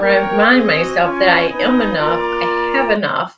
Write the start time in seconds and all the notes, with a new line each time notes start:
0.00 A#3 A#4 C#5 G5
0.48 C4 G#4 D#5 G#5
0.77 F#4
1.01 C#4 F4 C#5
1.49 B3 D#4 D#5
1.98 A#3 F4 D5 A#5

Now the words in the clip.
remind myself that I am enough. I have enough.